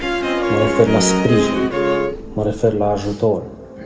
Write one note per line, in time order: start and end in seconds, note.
0.00 1.27 C#4
0.00 0.22 C#4
0.00 0.84 F4
0.00 0.22 F5
0.22 0.38 C4
0.22 0.42 D#5
0.38 0.59 A#3
0.38 0.85 C#5
0.66 0.86 G#3
0.84 1.26 F#3
0.84 1.27 A#4
0.84 1.70 D#5
1.26 1.69 G#3
1.26 1.70 C4
1.26 1.49 G#4
1.53 1.71 F#4
1.70 2.13 C#3
1.70 2.15 G#3
1.70 2.13 F4
1.70 2.13 C#5